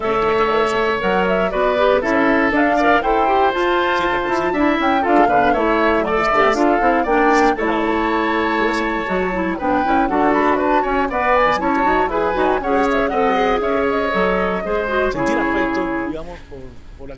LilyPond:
<<
  \new Staff \with { instrumentName = "flute" } { \time 4/4 \tempo 4 = 119 e''2 fis''8 e''8 d''4 | e''4 f''4 g''4 a''4~ | a''4. g''8 f''4 e''4 | d''16 e''8. f''4 g''4 a''4~ |
a''2. g''4 | fis''8 b''8 a''8 gis''8 fis''8 gis''8 a''4 | gis''4 fis''8 e''8 fis''4 e''8 dis''8~ | dis''2 cis''2 | }
  \new Staff \with { instrumentName = "oboe" } { \time 4/4 cis''2. b'4 | a'4. d''8 c''2~ | c''4 e''4 a'8 b'8 cis''4 | d''4 a'4 d''4 cis''4~ |
cis''2. b'4 | a'4 b'8 cis''8 d''4 cis''4 | b'4 cis''4 dis''4 cis''4~ | cis''4 c''4 gis'2 | }
  \new Staff \with { instrumentName = "clarinet" } { \time 4/4 a'2 ais'4 fis'8 g'8 | e'4 d'8 ais'8 a'8 g'8 f'4~ | f'4 e'4 f'8 d'8 e'4 | a'8 g'8 f'8 e'8 d'4 e'4~ |
e'2 fis'8 e'8 d'8 e'8 | fis'2 b'4 e'8 fis'8 | gis'8 fis'8 gis'4 a'8 gis'4. | a'4 gis'8 fis'8 e'2 | }
  \new Staff \with { instrumentName = "bassoon" } { \time 4/4 a2 fis4 b4 | cis'4 d'4 e'4 f'4~ | f'8 e'8 d'8 cis'8 d'8 d8 a4~ | a8 d16 a16 d'8 c'8 ais4 a4~ |
a2 fis4 b8 cis'8 | d'4. cis'8 b4 cis'8 dis'8 | e'8 dis'8 cis'4 c'4 cis'4 | fis4 gis4 cis2 | }
>>